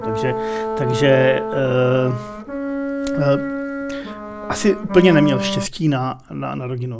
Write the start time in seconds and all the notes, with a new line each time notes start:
0.00 A3
1.63 G#3
2.46 C#4
4.04 G#3
4.88 G3